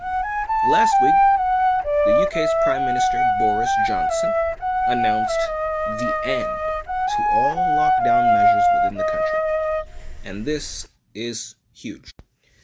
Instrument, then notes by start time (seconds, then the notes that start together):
flute
0.00 F#5
0.22 G#5
0.47 A5
0.91 G5
1.36 F#5
1.83 D5
2.32 E5
2.73 F#5
3.65 G5
3.87 F#5
4.09 E5
4.59 F#5
5.27 E5
5.46 D#5
6.86 F#5
7.07 G#5
7.54 F#5
8.00 F5
8.94 D#5